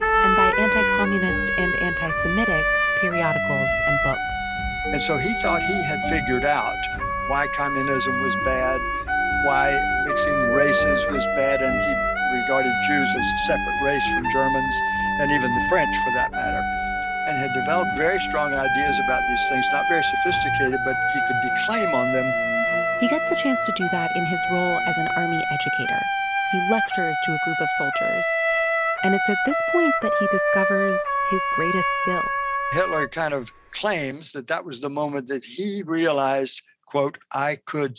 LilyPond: \new Staff \with { instrumentName = "trumpet" } { \time 4/4 \tempo 4 = 58 a'8 b'8 cis''4 d''4 e''4 | fis''2~ fis''8. cis''4~ cis''16~ | cis''8. fis''4 d''4 e''4 fis''16~ | fis''8. gis''4 a''2 fis''16~ |
fis''2 g''2 | fis''4 e''2 fis''4~ | fis''4 g''4 fis''4 e''4 | fis''8 e''8 d''4 cis''2 | }